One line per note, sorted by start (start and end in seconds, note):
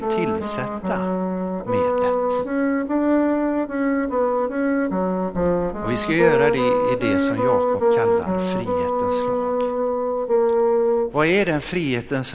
0.00 0.38 A3
0.38 0.80 G#3
0.82 1.64 F#3
1.65 2.44 B3
2.44 2.85 C#4
2.87 3.67 D4
3.67 4.08 C#4
4.09 4.48 B3
4.48 4.89 C#4
4.90 5.31 F#3
5.34 5.72 F3
5.72 6.13 G#3
6.18 6.55 A#3
6.55 6.96 B3
6.99 7.35 C#4
7.35 7.76 B3
7.79 8.20 A#3
8.25 8.64 F#3
8.64 10.27 B3
10.27 11.09 A#3